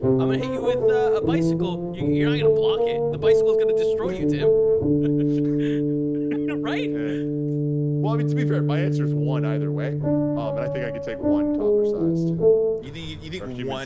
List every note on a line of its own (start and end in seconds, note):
0.01 0.39 C3
0.39 0.59 C4
0.62 0.80 B3
0.80 1.20 A3
1.23 1.59 E3
1.59 1.99 F3
1.99 2.39 D3
2.39 2.76 A3
2.76 3.16 A#3
3.21 4.01 A3
4.02 4.19 F#3
4.19 4.39 D3
4.40 4.80 A3
4.81 10.01 D3
10.03 10.39 D4
10.39 11.19 C#4
11.22 11.58 D4
11.58 11.97 G#3
11.97 12.37 E3
12.40 12.80 A3